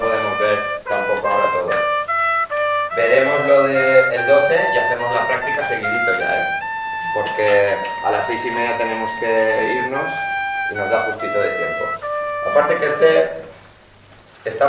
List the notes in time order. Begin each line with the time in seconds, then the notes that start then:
0.00 D5
0.85 B4
1.23 C5
1.67 D5
2.07 E5
2.50 D5
2.90 E5
3.73 F5
4.16 G5
4.55 A5
4.98 A#5
5.40 A5
5.60 G5
5.82 F5
6.20 G5
6.60 A5
7.66 A#5
9.48 A5
9.93 G5
10.74 F#5
11.18 E5
12.01 D5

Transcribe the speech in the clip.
podemos ver tampoco ahora todo. Veremos lo del 12 y hacemos la práctica seguidito ya, ¿eh? Porque a las seis y media tenemos que irnos y nos da justito de tiempo. Aparte que este está